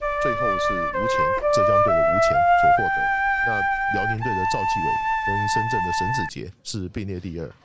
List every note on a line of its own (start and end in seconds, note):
0.00 0.93 D5
0.93 1.40 C5
1.41 1.87 D5
1.87 2.33 E5
2.33 2.76 F5
2.76 4.16 G5
4.20 6.29 A5